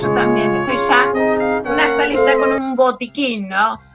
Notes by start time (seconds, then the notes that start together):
0.00 C#3 G#3 F4 C#5
0.68 C#4 F4 G#4
1.12 C4 D#4 D#5
1.39 F5
1.63 A#3 C#4 A#4 F#5
2.11 A3 C4 C5 F5
2.37 D#5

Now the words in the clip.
Yo también estoy ya, una sale ya con un botiquín, ¿no?